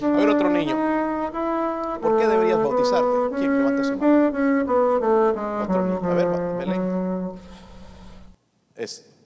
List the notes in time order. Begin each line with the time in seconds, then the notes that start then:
0.00 D4
0.65 D#4
1.32 E4
2.01 A3
2.68 B3
3.30 C#4
4.00 D4
4.32 C#4
4.66 B3
5.00 A3
5.35 G#3
5.67 F#3
6.01 F3
6.65 F#3